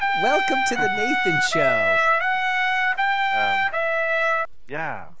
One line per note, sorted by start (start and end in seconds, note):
0.00 0.74 G5
0.75 1.49 F#5
1.51 2.20 E5
2.20 2.94 F#5
2.97 3.71 G5
3.72 4.45 E5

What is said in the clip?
welcome to the Nathan Show. Um, yeah.